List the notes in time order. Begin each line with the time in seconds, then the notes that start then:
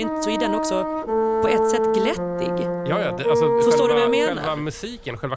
0.00 D#4
1.06 A3
2.14 F3
3.22 A#3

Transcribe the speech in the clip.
inte, så är den också på ett sätt glättig. Ja, ja, det, alltså Förstår själva, du vad jag menar? själva musiken, själva